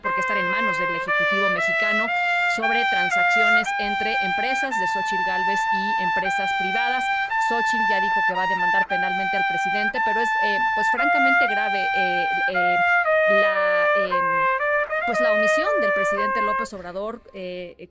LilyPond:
\new Staff \with { instrumentName = "trumpet" } { \time 4/4 \tempo 4 = 115 c''2 d''4 e''4 | f''4 g''4 f''4 g''4~ | g''4 a''2. | g''2 a''2 |
ais''8 a''8 g''2 a''4~ | a''4 f''4 g''2 | f''4 dis''4 d''4 c''4 | d''8 dis''16 f''16 dis''4 d''4 c''4 | }